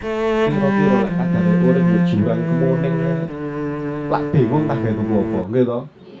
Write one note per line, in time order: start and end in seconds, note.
0.01 0.51 A3
0.51 1.06 G3
1.09 2.18 F3
2.20 3.27 E3
3.27 4.36 D3
4.36 5.43 A2